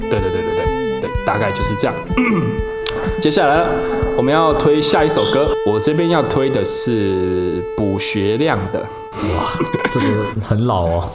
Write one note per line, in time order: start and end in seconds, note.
0.01 1.02 A4
1.02 2.05 B4
2.08 9.31 A4
9.31 10.34 B4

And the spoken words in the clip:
对对对对对对，大概就是这样。接下来我们要推下一首歌，我这边要推的是卜学亮的。哇，这个很老哦。